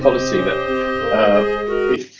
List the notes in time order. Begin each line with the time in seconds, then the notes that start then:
0.00 C4 G4 C5 D#5
0.37 C#4
0.67 C4
1.01 A#3
1.32 G#3 G#4
1.67 F#4 A#4